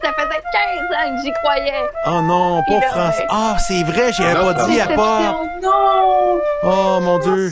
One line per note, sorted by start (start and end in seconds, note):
0.00 0.42 D#5
0.43 1.25 F5
1.25 1.67 E5
1.71 1.92 D5
1.93 2.11 E5
2.11 2.54 A5
2.55 2.91 G5
2.91 3.34 E5
3.39 5.61 F5
5.63 6.01 E5
6.01 6.85 D5
6.85 7.28 C5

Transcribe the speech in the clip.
Ça faisait 15 ans que j'y croyais. Oh non, pas ouais. Ah, c'est vrai, j'y avais Non, pas dit à. Oh non! Oh mon dieu.